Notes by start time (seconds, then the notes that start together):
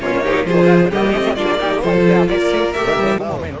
0.00 A#3 C#4 F4 C#5
0.23 D#4 G4
0.45 F3 F4 G#4 C5
0.90 G3 A#3 G4 D#5
1.13 A3 C4
1.34 A#3 D4 F4 D5
1.59 D#4 G4
1.81 F3 F4 A4 C5
2.28 A#3 A#4 D5
2.72 A3 G4 E5
2.97 G3